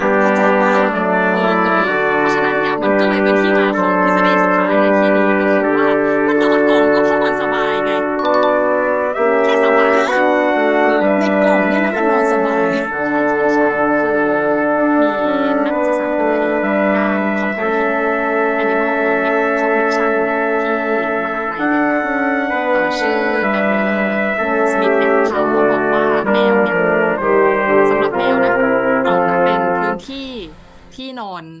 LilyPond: <<
  \new Staff \with { instrumentName = "trumpet" } { \time 4/4 \tempo 4 = 64 g'4 d''2 b'4 | c''4 b'4 a'2~ | a'8. d''4 e''4 fis''4 e''16~ | e''4.~ e''16 fis''2~ fis''16~ |
fis''4.~ fis''16 e''2~ e''16~ | e''2. fis''4~ | fis''4 e''2 d''4 | ais'4 c''4 ais'4 a'4 | }
  \new Staff \with { instrumentName = "trumpet" } { \time 4/4 d'4. e'8 fis'4 g'4 | a'4 g'4.~ g'16 fis'4~ fis'16~ | fis'4.~ fis'16 g'4 fis'4 b'16~ | b'8. a'2.~ a'16~ |
a'8. b'2 a'4~ a'16~ | a'1 | b'2 a'8 g'8 fis'4 | d'4 g'4 f'8 e'8 f'4 | }
  \new Staff \with { instrumentName = "horn" } { \time 4/4 b4 a4 d'2~ | d'1~ | d'4.~ d'16 cis'4 d'4~ d'16~ | d'8. cis'4 d'2~ d'16~ |
d'2~ d'8. cis'4~ cis'16~ | cis'2. d'4~ | d'2 cis'4 a4 | ais8 a8 g4 c'2 | }
  \new Staff \with { instrumentName = "bassoon" } { \time 4/4 g4 fis4 d4 g4 | fis4 g4 d2~ | d8. b4 ais4 b8 a8 g16~ | g8. a4 d2 d'16~ |
d'16 cis'8 b8 a8 g4 a4~ a16~ | a2. d'8 cis'8 | b8 a8 g4 a4 d4 | g8 f8 dis8 d8 c4 f4 | }
>>